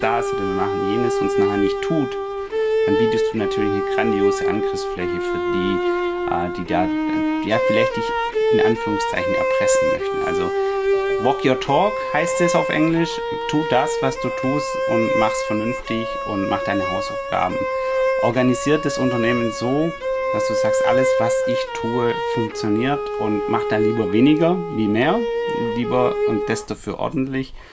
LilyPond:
\new Staff \with { instrumentName = "violin" } { \time 4/4 \tempo 4 = 72 g'2. a'4 | g'2 f'2 | dis'4 c''8 ais'8 a'8 ais'8 c''4 | g'2 c''4. ais'8~ |
ais'4 c''2 cis''4~ | cis''4 c''4 cis''2 | c''2 ais'4 gis'4~ | gis'2 ais'4 gis'4 | }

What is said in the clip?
das oder wir machen jenes und es nachher nicht tut, dann bietest du natürlich eine grandiose Angriffsfläche für die, äh, die da, ja, vielleicht dich in Anführungszeichen erpressen möchten. Also Walk your talk heißt es auf Englisch. Tu das, was du tust und mach's vernünftig und mach deine Hausaufgaben. Organisiert das Unternehmen so, dass du sagst, alles, was ich tue, funktioniert und mach da lieber weniger wie mehr, lieber und das dafür ordentlich,